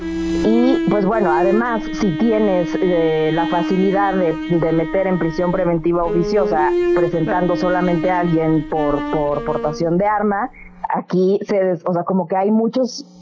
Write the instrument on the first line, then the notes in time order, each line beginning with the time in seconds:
viola
0.00 E4
1.12 F4
1.64 D#4
6.05 G#3
6.57 F4
7.11 D#4
8.74 D4
9.33 A#3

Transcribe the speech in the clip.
Y pues bueno, además, si tienes eh, la facilidad de, de, meter en prisión preventiva oficiosa presentando solamente a alguien por, por portación de arma, aquí se, o sea, como que hay muchos,